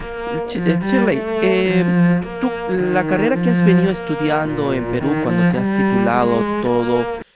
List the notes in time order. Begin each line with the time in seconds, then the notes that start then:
0.00 A#3
0.57 F3
0.81 G3
1.08 A3
1.68 F3
2.22 A#3
2.79 D#3
3.34 F3
3.89 A#3
4.44 A#2
5.00 D#3
5.27 F3
5.54 G3
6.10 G#3
6.65 A#3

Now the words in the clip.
Eh, Shirley, eh, tú, la carrera que has venido estudiando en Perú cuando te has titulado todo,